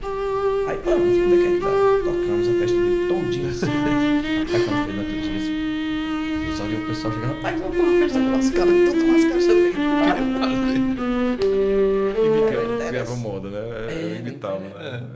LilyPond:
\new Staff \with { instrumentName = "viola" } { \time 4/4 \tempo 4 = 148 g'2 f'2 | g'4 f'2.~ | f'4 d'4. dis'8 f'8 d'8 | dis'1~ |
dis'2. f'4 | c'4 f'4 e'4 f'4 | d'4 c'2 b4 | g2 a4 ais4 | }